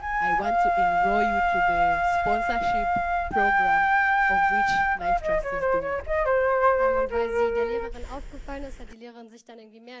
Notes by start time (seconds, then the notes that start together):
0.00 G#5
0.43 F5
3.31 G5
4.98 F5
5.21 D#5
5.42 C#5
5.60 C5
5.80 C#5
6.06 D#5
6.25 C5
7.10 A#4